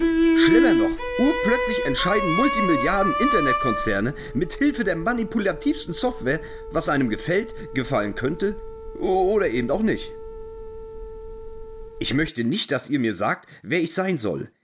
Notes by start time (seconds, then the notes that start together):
0.00 E4
0.98 B4
1.97 C#5
2.96 D5
3.95 A4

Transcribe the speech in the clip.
Schlimmer noch, urplötzlich entscheiden Multimilliarden Internetkonzerne mit Hilfe der manipulativsten Software, was einem gefällt, gefallen könnte oder eben auch nicht. Ich möchte nicht, dass ihr mir sagt, wer ich sein soll.